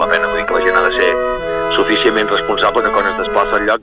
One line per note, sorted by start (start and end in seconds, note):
0.00 0.46 G#3
0.00 0.46 G#4
0.00 0.46 B4
0.00 0.91 E5
0.46 0.92 A#3
0.46 1.40 F#4
0.46 0.92 C#5
0.91 1.37 B3
0.91 2.76 B4
0.91 1.37 D#5
1.37 2.75 E3
1.37 2.76 G#4
1.37 3.69 E5
2.76 3.25 A3
2.76 3.22 A4
2.76 3.20 C#5
3.20 3.69 G#3
3.20 3.68 G#4
3.20 3.66 B4